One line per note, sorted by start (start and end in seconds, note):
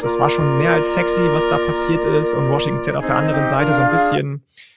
0.00 2.97 A#3
0.00 2.98 F4
0.00 2.99 A#4
0.00 2.98 D5
2.98 3.58 C4
2.98 3.55 D#4
2.98 3.28 G#4
2.98 3.59 D#5
3.31 3.56 G4
3.55 4.17 D4
3.55 4.16 F4
3.55 3.85 A#4
3.55 4.18 F5
3.87 4.17 G#4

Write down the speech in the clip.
Das war schon mehr als sexy, was da passiert ist. Und Washington State auf der anderen Seite so ein bisschen